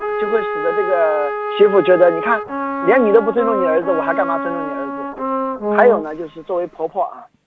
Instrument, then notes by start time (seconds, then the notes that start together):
trombone
0.00 G#4
2.48 C#4
3.36 C4
3.82 C#4
5.18 C4
5.59 G#3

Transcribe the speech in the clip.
就会使得这个媳妇觉得，你看，连你都不尊重你儿子，我还干嘛尊重你儿子？还有呢，就是作为婆婆啊，